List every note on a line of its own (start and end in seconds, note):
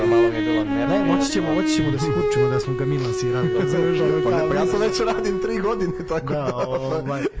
0.00 0.31 F4
0.31 0.64 D#4
0.65 1.29 C#4
1.29 1.95 D#4
1.97 2.63 G#4
2.64 6.10 F#4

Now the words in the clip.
da malo mi je bilo Ne, neprijatno. moći ćemo, moći ćemo da se kurčimo da smo ga mi lansirali. Razumeš, ono, Pa, ne, pa ja to smo- već radim tri godine, tako Da, da... ovaj,